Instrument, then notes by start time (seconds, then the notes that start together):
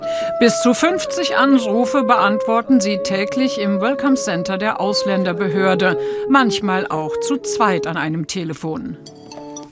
horn
0.00 E5
0.79 D#5
1.05 C#5
1.57 C5
2.64 C#5
4.76 C5
5.28 G#4
6.38 G4
6.61 G#4
6.89 A#4
7.40 G#4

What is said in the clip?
Bis zu 50 Anrufe beantworten sie täglich im Welcome Center der Ausländerbehörde, manchmal auch zu zweit an einem Telefon.